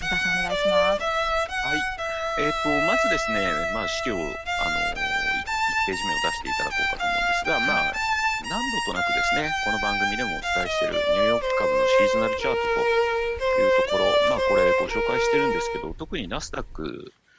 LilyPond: \new Staff \with { instrumentName = "violin" } { \time 4/4 \tempo 4 = 121 fis''4 d''4 e''4 fis''4 | e''1~ | e''4 f''4 g''4 a''4 | ais''4 a''8 g''8 f''4 g''4 |
a''4 ais''4 f''4 g''4~ | g''4 f''8 dis''8 d''4 c''4~ | c''4 ais'2 c''4 | d''4 c''4 ais'2 | }